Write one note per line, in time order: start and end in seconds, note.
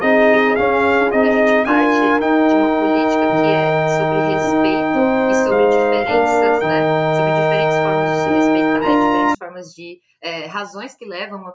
0.00 0.57 C4
0.00 0.57 D#4
0.00 1.66 G#4
0.00 0.55 D#5
0.55 1.12 C#4
0.55 1.13 C#4
0.55 1.10 F5
1.11 1.66 C4
1.11 1.66 D#4
1.11 1.64 D#5
1.64 2.20 D4
1.64 2.20 F4
1.64 4.96 A#4
1.64 2.19 G#5
2.20 6.06 D#4
2.20 3.29 D#4
2.20 5.50 G5
3.29 4.39 D#3
4.43 4.93 D#4
4.93 5.48 C4
4.93 6.06 C5
5.49 6.04 G#3
5.49 6.60 F5
6.08 6.61 A#3
6.08 6.62 D4
6.08 9.35 A#4
6.60 8.25 D#3
6.60 8.82 D#4
6.60 8.80 G5
8.25 8.81 D#4
8.81 9.35 D4
8.81 9.35 F4
8.81 9.35 A#5